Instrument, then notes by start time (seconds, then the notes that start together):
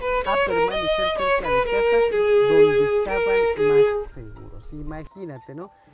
violin
0.00 B4
0.25 C#5
0.48 A#4
0.70 D#5
1.17 C#5
1.44 B4
1.65 A#4
2.11 G#4
3.08 A#4
3.57 G#4